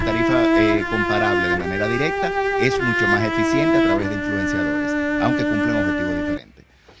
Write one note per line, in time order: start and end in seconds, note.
0.00 0.78 E4
0.79 1.59 F4
1.60 2.79 G4
2.79 3.18 F4
3.18 3.98 E4
4.01 6.37 D4